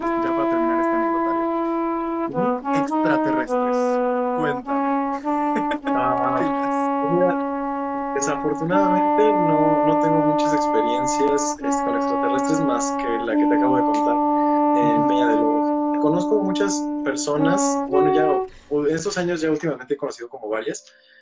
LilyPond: \new Staff \with { instrumentName = "saxophone" } { \time 4/4 \tempo 4 = 104 e'1 | b8 cis'8 dis'4 b2 | cis'4 d'4 cis'2~ | cis'2. d'4~ |
d'1 | cis'2. d'4~ | d'1~ | d'2 cis'4 fis'4 | }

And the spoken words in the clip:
Ya para terminar este anecdotario. Extraterrestres. Cuéntame. Ah, desafortunadamente no, no tengo muchas experiencias este, con extraterrestres más que la que te acabo de contar en. Peña de Lobos. Conozco muchas personas, bueno, ya estos años ya últimamente he conocido como varias,